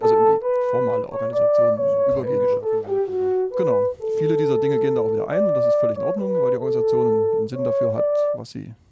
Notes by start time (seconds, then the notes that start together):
0.01 A4
0.41 B4
1.10 C#5
1.32 D5
1.76 C#5
2.23 B4
2.62 A4
2.87 G4
3.07 F#4
3.51 B4
3.99 A4
5.30 D5
5.95 C#5
6.18 B4
6.60 A4
7.52 C#5
7.94 D5